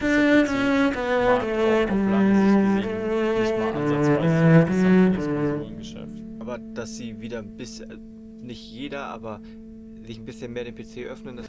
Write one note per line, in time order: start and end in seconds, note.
0.00 0.46 D4
0.46 0.93 C#4
0.94 1.40 B3
1.40 1.87 A3
1.88 2.82 G3
2.82 3.73 A3
3.73 4.20 D3
4.20 4.67 E3
4.67 5.14 F#3
5.16 5.62 D3
5.62 11.46 A3